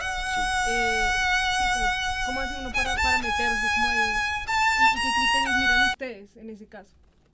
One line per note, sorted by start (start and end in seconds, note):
0.00 2.73 F#5
2.73 2.85 G#5
2.85 2.97 F#5
2.97 3.21 A5
3.22 4.46 G#5
4.47 4.95 A5
4.95 5.45 A#5
5.45 5.94 F#5